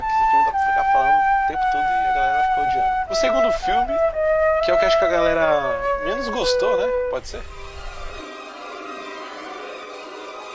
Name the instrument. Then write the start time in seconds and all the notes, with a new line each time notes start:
flute
0.00 A5
0.52 G5
1.52 F#5
3.06 E5
3.60 F#5
3.86 E5
4.12 D#5
4.60 E5
5.10 D#5
5.39 C#5
6.41 B4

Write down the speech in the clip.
Porque esse filme dá pra ficar falando o tempo todo e a galera vai ficar odiando. O segundo filme, que é o que acho que a galera menos gostou, né? Pode ser?